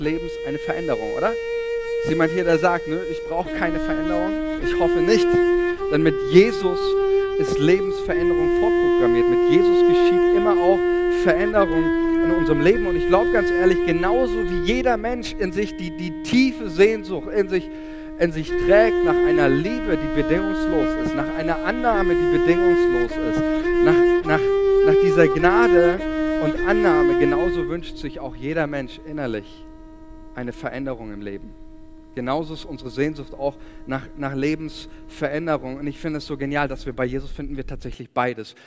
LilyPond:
\new Staff \with { instrumentName = "viola" } { \time 4/4 \tempo 4 = 52 ais'2. dis'4 | f'4 g'2 f'4~ | f'2 e'4 f'4~ | f'4 dis'2. |
f'4 dis'2 f'4 | dis'8 f'8 g'4 f'8 dis'8 f'4 | dis'1~ | dis'1 | }